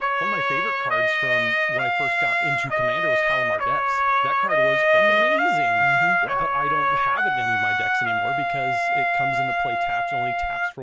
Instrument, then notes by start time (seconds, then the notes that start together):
trumpet
0.00 C#5
0.90 D#5
1.79 F5
2.69 D#5
3.59 C#5
4.48 D#5
5.38 F5
6.27 C#5
7.16 F#5
8.06 F5